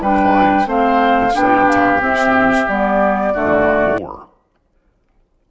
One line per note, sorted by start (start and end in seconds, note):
0.00 0.66 G3
0.00 0.65 D4
0.00 0.67 B4
0.00 0.68 G5
0.65 1.32 A3
0.65 1.31 C4
0.65 1.33 C5
0.65 1.35 F5
1.32 2.00 B3
1.32 1.98 D4
1.32 3.33 G4
1.32 1.68 G5
1.68 2.01 F5
1.98 2.65 C4
1.98 2.66 C4
1.98 2.68 E5
2.68 3.34 G3
2.68 3.33 B3
2.68 3.98 D5
3.33 3.98 D3
3.33 3.98 A3
3.33 3.98 F#4